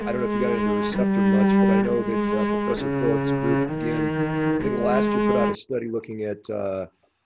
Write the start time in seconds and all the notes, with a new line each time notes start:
0.00 G#3
0.94 G3
1.84 G#3
2.79 C#3
3.68 D#3
4.62 G#3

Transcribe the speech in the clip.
I don't know if you got into the receptor much, but I know that uh, Professor Phillips' group again, I think last year put out a study looking at uh,